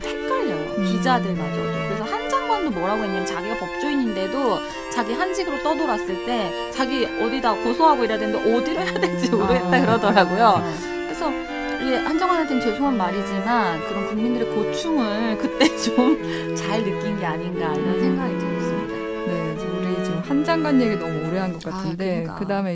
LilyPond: <<
  \new Staff \with { instrumentName = "violin" } { \time 4/4 \tempo 4 = 89 d''2 e''4 f''4 | g''4 a''4 ais''2 | a''4 ais''4 g''4 a''8 g''8~ | g''4 a''2.~ |
a''4 g''4 f''4 e''4~ | e''4 d''2 cis''4 | b'2 a'4 b'4 | cis''4 dis''4 e''2 | }
  \new Staff \with { instrumentName = "violin" } { \time 4/4 a'4 d''4 cis''4 d''4 | c''2 d''4 c''4~ | c''4 d''4 c''2~ | c''1 |
f''4. e''4 d''4. | cis''4 a'4 b'4. a'8 | gis'2 fis'4 e'4~ | e'4 fis'4 gis'2 | }
  \new Staff \with { instrumentName = "viola" } { \time 4/4 f'2 a'2 | g'4 f'2 g'4 | f'2 e'4 f'4 | e'4 f'2~ f'8 g'8 |
f'8 e'8 d'8 e'8 f'8 a'8 ais'4 | a'8 g'8 fis'4 e'2~ | e'2 cis'8 d'8 cis'8 b8 | a2 b2 | }
  \new Staff \with { instrumentName = "cello" } { \time 4/4 d'4 ais4 a4 d'4 | e'4 f'4 d'4 e'4 | f'4 ais4 c'8 ais8 a8 ais8 | c'4 f2 f'8 e'8 |
d'8 c'8 b8 cis'8 d'4 g4 | a4 d4 gis4 a4 | e2 fis4 gis4 | a4 fis4 e2 | }
>>